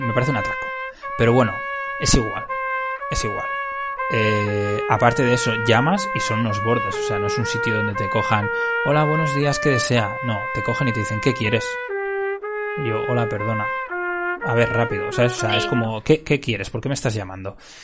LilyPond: \new Staff \with { instrumentName = "trumpet" } { \time 4/4 \tempo 4 = 121 c''2 cis''2~ | cis''4 c''4 cis''2 | c''4 gis'4 ais'2 | c''4 cis''4 gis'4 ais'4 |
c''4 ais'4 c''4 d''4 | c''2. b'4 | g'4 gis'2 c''4 | f'4 ais'4 gis'8 fis'8 f'4 | }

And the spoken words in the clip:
Me parece un atraco. Pero bueno, es igual, es igual. Eh, aparte de eso, llamas y son unos bordes. O sea, no es un sitio donde te cojan, hola, buenos días, ¿qué desea? No, te cogen y te dicen, ¿qué quieres? Y yo, hola, perdona. A ver, rápido, ¿sabes? O sea, es como, ¿qué, quieres? ¿Por qué me estás llamando?